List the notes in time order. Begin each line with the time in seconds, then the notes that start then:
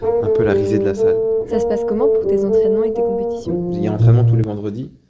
0.01 A#3
0.24 A3
0.48 G3
0.96 A3
1.50 A#3
1.97 A3
2.23 G3
2.48 A3
2.94 A#3
3.46 F3
3.98 A#2